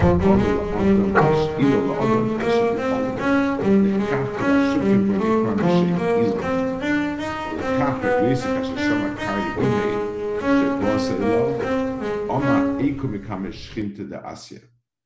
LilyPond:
\new Staff \with { instrumentName = "double bass" } { \time 4/4 \tempo 4 = 150 f8 g8 gis4 g4 dis4 | gis4 a4 ais4 c'4 | cis'4 g4 gis4 cis'4 | g4 a4 f4 ais4 |
c'4 d'4 dis'4 c'4 | b4 c'4 d'4 dis'4 | gis2 cis'4 c'4 | ais4 c'4 gis4 cis'4 | }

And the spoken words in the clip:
ola la'adam ash ila la'adam ashehu olu. Lekach kol ha'shutfim boi nikram b'shem ila. Or lekach Reb Yisik asher shama kardi imei shebo se'ilov, Oma shchinte de asya.